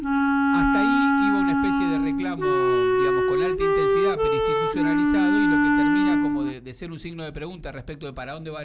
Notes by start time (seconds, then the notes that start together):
0.00 C#4
2.38 F#4
3.56 G4
4.16 A4
4.74 D4